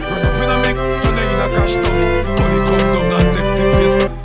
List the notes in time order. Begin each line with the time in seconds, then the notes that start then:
0.00 B3 G4 D5 G5
0.75 C4 C5 E5
1.14 B3
1.49 A3 F4 F5
1.90 B4
2.22 G3 G4 C5 E5
2.97 F3 A4 D5
3.34 G3 G4 B4
3.55 C5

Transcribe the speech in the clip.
Run up in a mic, turn you in a crash dummy. Gully come down and left the place.